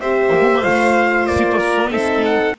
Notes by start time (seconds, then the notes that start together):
0.00 C4 G4 C5 E5
0.29 A#3
0.62 A3 F4 F5
1.26 A#3 D5
1.57 A#4
1.89 C4 D#4 A4 E5
2.24 F#5